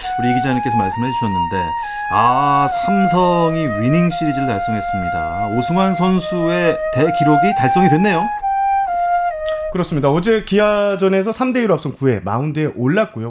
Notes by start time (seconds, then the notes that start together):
0.00 F#5
0.46 G#5
0.91 A#5
1.82 G#5
2.27 F#5
2.71 F5
3.18 D#5
4.09 F5
6.14 D#5
7.04 F5
7.50 G5
7.94 G#5
8.41 G5
8.86 F5
9.30 D#5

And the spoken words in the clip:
우리 이 기자님께서 말씀해 주셨는데 아 삼성이 위닝 시리즈를 달성했습니다. 오승환 선수의 대기록이 달성이 됐네요. 그렇습니다. 어제 기아전에서 3대 1로 앞선 9회 마운드에 올랐고요.